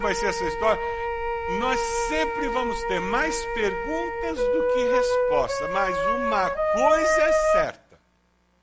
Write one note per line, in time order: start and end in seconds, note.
0.00 4.35 A#4
4.36 5.45 B4
5.46 6.55 C#5
6.55 7.64 D#5